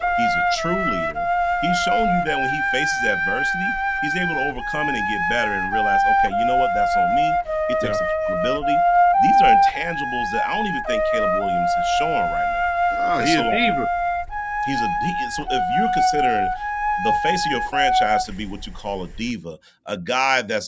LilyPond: \new Staff \with { instrumentName = "flute" } { \time 4/4 \tempo 4 = 105 f''4 e''4 f''2 | g''1 | gis''2 g''4 f''4~ | f''4 dis''2 f''4 |
g''4 gis''2 dis''4 | f''1~ | f''4 gis''2 fis''4~ | fis''4 gis''2 fis''4 | }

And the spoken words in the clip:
He's a true leader. He's shown you that when he faces adversity, he's able to overcome it and get better and realize, okay, you know what, that's on me. He takes accountability. These are intangibles that I don't even think Caleb Williams is showing right now. Oh, he So, a diva. He's a he, so if you're considering the face of your franchise to be what you call a diva, a guy that's